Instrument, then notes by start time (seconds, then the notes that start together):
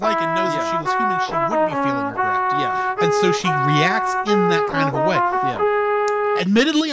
trombone
0.02 E4
0.85 F#4
1.31 E4
1.51 D#4
1.71 C#4
2.16 F#4
2.97 G#4
3.44 F#4
4.26 G#4
4.71 C#4
4.95 D#4
5.14 F4
5.32 F#4
5.58 G#4